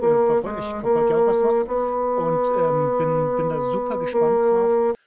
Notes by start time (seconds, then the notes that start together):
0.00 A#3
0.44 G#3
0.83 A#3
1.66 B3
4.12 A#3